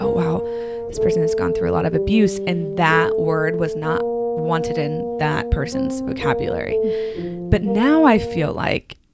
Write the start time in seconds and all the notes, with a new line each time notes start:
0.00 A#3
0.95 A3
1.90 G3
2.88 A3
3.82 A#3
5.71 C4
6.20 A#3
6.67 A3
7.16 F3
7.65 A#3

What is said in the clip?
oh, wow, this person has gone through a lot of abuse. And that word was not wanted in that person's vocabulary. But now I feel like